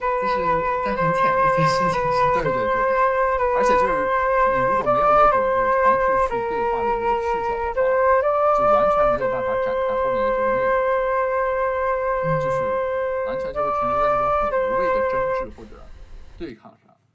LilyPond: \new Staff \with { instrumentName = "flute" } { \time 4/4 \tempo 4 = 124 b'2 c''2 | b'4 c''2 b'4 | c''2 d''4 c''4~ | c''4 ais'2. |
c''4 d''2 c''4~ | c''1~ | c''1 | d''2 c''2 | }